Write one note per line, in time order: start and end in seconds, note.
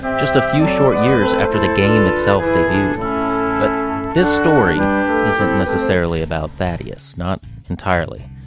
0.00 0.89 C4
0.00 0.60 C4
0.00 0.60 G4
0.00 0.59 E5
0.59 0.89 F#3
0.59 0.89 A4
0.59 1.18 D5
0.89 1.19 G#3
0.89 1.17 B3
0.89 1.50 B4
1.17 1.78 A3
1.17 1.47 C4
1.17 1.78 C5
1.50 1.79 E4
1.50 2.37 A4
1.78 2.37 D3
1.78 2.38 F4
1.78 2.66 B4
2.37 2.94 E3
2.37 2.68 E4
2.37 2.97 G#4
2.66 2.98 D4
2.66 4.74 A4
2.94 4.13 A2
2.94 4.17 C#4
2.94 4.15 E4
4.15 4.75 D3
4.15 5.35 D4
4.15 4.74 F#4
4.75 5.05 G3
4.75 5.97 G4
4.75 5.35 B4
5.07 5.36 A3
5.35 5.65 C4
5.35 5.65 E4
5.35 5.63 A4
5.63 5.95 A3
5.63 5.94 C4
5.63 5.78 B4
5.80 5.95 C5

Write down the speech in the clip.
just a few short years after the game itself debuted. But this story isn't necessarily about Thaddeus, not entirely.